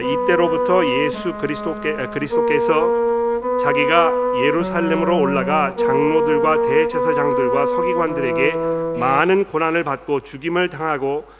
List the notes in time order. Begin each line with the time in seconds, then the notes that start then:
0.00 B3
1.12 G#3
2.29 A#3
3.40 B3
4.58 F#3
5.76 A#3
6.90 B3
8.06 E3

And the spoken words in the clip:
이때로부터 예수 그리스도께 그리스도께서 자기가 예루살렘으로 올라가 장로들과 대제사장들과 서기관들에게 많은 고난을 받고 죽임을 당하고